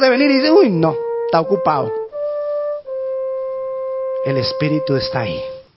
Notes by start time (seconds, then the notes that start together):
0.00 C5
0.70 A#4
1.41 C5
1.73 A4
2.11 D5
2.85 C5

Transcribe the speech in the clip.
de venir y dicen, uy, no, está ocupado. El Espíritu está ahí.